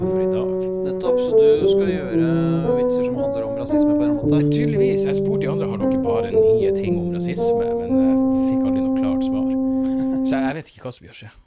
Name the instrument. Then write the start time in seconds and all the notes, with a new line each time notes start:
tuba
0.00 F#3
1.04 B3
1.30 A3
1.61 G3
1.86 F#3
2.11 E3
2.64 B3
3.15 C#4
3.69 D4
4.22 D3
4.73 G3
5.80 C4
6.04 A#3
6.33 A3
6.59 G3
6.85 F3
7.37 A#3
7.89 C4